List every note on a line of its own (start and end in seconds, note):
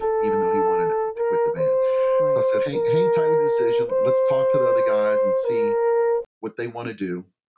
0.00 1.16 A4
1.16 1.55 A#4
1.56 2.72 C5
2.72 3.88 A#4
3.88 5.44 C5
5.44 6.22 A#4